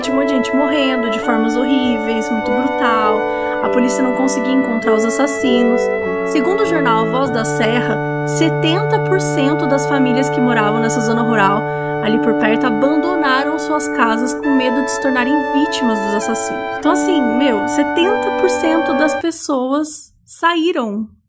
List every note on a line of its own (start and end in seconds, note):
0.00 1.23 C#4
0.00 1.20 E4
0.00 2.41 A4
0.00 1.22 E5
1.22 1.83 D4
1.22 4.82 D4
1.22 3.62 F#5
1.83 2.44 C#4
2.41 3.02 B3
2.41 4.81 B4
3.02 3.62 A3
3.62 4.82 G3
3.62 7.22 E5
4.82 5.42 A3
4.82 5.41 C#4
4.82 18.05 A4
5.41 6.02 G3
5.41 6.00 B3
6.02 6.62 F#3
6.02 7.24 C#4
6.64 7.24 E3
7.23 12.05 D3
7.23 14.42 D4
7.23 14.42 F#5
12.05 14.44 D4
14.42 16.82 C#4
14.42 15.02 E4
14.42 16.21 A5
15.04 15.62 D4
15.62 16.82 E4
16.21 16.81 G5
16.82 18.00 D4
16.82 19.21 D4
16.82 18.03 F#5
18.00 19.20 B3
18.00 18.61 B4
18.00 19.21 G5
18.61 19.21 C#5